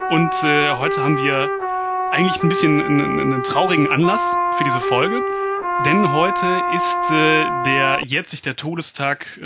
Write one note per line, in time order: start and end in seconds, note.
0.00 0.80 F#4
0.81 1.60 G4
1.60 2.39 F#4
2.39 3.99 G4
4.03 4.81 F4
4.81 5.61 G4
5.61 8.01 F4